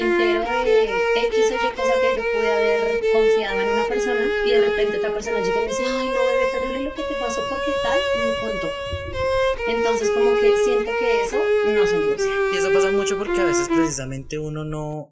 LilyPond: \new Staff \with { instrumentName = "violin" } { \time 4/4 \tempo 4 = 138 f'4 ais'8 a'8 ais'4 a'8 ais'8 | c''4 ais'2 a'4 | ais'4 gis'2. | ais'4 c''2. |
cis''1~ | cis''4 c''4 ais'4 gis'4~ | gis'4 ais'4 gis'2 | g'2~ g'8 f'4 e'8 | }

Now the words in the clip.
entero de X o Y cosa que yo pude haber confiado en una persona y de repente otra persona llega y me dice, ay, no, bebé, terrible lo que te pasó, ¿por qué tal? Me contó. Entonces como que siento que eso no se negocia. Y eso pasa mucho porque a veces precisamente uno no,